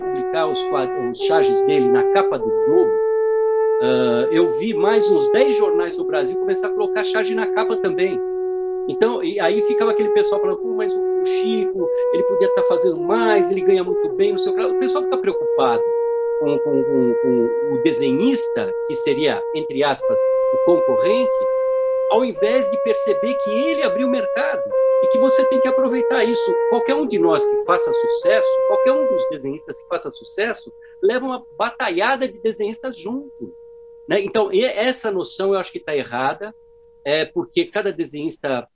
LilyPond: \new Staff \with { instrumentName = "horn" } { \time 4/4 \tempo 4 = 51 fis'4 g'4 a'2 | gis'4 fis'2. | gis'4 fis'4 b'4 f'8 fis'16 gis'16 | fis'4 ais'2.~ |
ais'4 c''2 cis''4~ | cis''4 c''4 ais'4 gis'8 ais'8 | c''4 ais'2.~ | ais'1 | }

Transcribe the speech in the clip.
publicar os, os charges dele na capa do Globo, uh, eu vi mais uns 10 jornais do Brasil começar a colocar charge na capa também. Então, aí ficava aquele pessoal falando, Pô, mas o, o Chico, ele podia estar tá fazendo mais, ele ganha muito bem, não sei o que. O pessoal fica preocupado com, com, com, com o desenhista, que seria, entre aspas, o concorrente, ao invés de perceber que ele abriu o mercado e que você tem que aproveitar isso. Qualquer um de nós que faça sucesso, qualquer um dos desenhistas que faça sucesso, leva uma batalhada de desenhistas junto. Né? Então, essa noção eu acho que está errada é porque cada desenhista